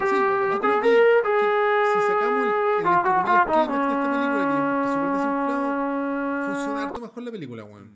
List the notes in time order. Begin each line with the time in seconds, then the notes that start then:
0.00 G4
0.62 G#4
0.82 A#4
1.24 G#4
2.84 F4
3.04 F#4
3.26 F4
3.47 D#4
3.67 C#4